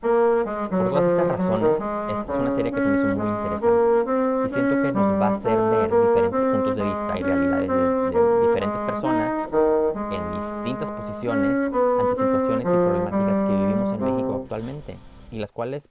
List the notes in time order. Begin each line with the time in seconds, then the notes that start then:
0.02 A#3
0.45 G#3
0.70 F#3
0.92 F3
1.37 F#3
1.60 D#3
1.78 G#3
2.27 C#3
2.71 C#4
3.17 G#3
3.60 A#3
4.05 C4
4.50 C#4
4.93 G3
5.43 A3
5.89 A#3
6.31 C4
6.78 G#3
7.19 C#4
7.67 C4
8.12 A#3
8.58 G#3
9.02 D#4
9.51 D#3
9.94 G#3
11.26 C#4
11.71 B3
12.15 C4
12.63 F3
13.10 G3
13.98 C3